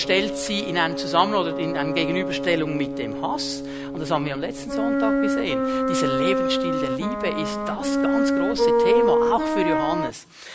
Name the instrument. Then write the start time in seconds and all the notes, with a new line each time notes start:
bassoon
0.00 C#3
4.66 C#4
5.47 C4
6.99 G#3
7.77 C#4
8.56 A#3
9.36 D#4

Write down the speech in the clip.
stellt sie in einen Zusammen- oder in eine Gegenüberstellung mit dem Hass. Und das haben wir am letzten Sonntag gesehen. Dieser Lebensstil der Liebe ist das ganz große Thema, auch für Johannes.